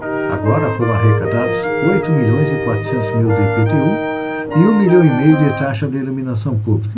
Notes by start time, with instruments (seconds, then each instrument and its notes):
0.00 tuba D#4, trombone D#4, horn G4, trumpet A#4
0.40 tuba D4, horn A4, trumpet C5
0.64 tuba C4
0.79 tuba A#3, trombone F4, horn A#4, trumpet D5
1.02 tuba G#3
1.21 tuba G3, trombone A#3, trumpet D#5
1.44 tuba F3
1.61 tuba D#3, horn G#4, trumpet F5
1.84 tuba D3
2.02 tuba D#3, horn G4, trumpet D#5
2.83 tuba G3, trombone D#4, horn A#4
3.26 tuba A#3, trombone D4, trumpet F5
3.65 tuba D#4, trombone D#4, trumpet G5
4.47 tuba D4, trombone F4, trumpet A#5
4.85 trombone D#4, tuba D#4, trumpet G5
5.06 trombone D4
5.28 tuba C4, trombone C4, horn D#5